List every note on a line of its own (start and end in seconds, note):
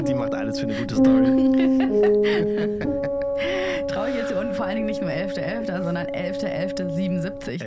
0.00 0.94 C#4
0.95 1.88 C4
1.88 2.82 G#3
2.83 7.50 C#4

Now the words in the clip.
Die macht alles für eine gute Story. Traue ich ihr zu und vor allen Dingen nicht nur 11.11., sondern 11.11.77.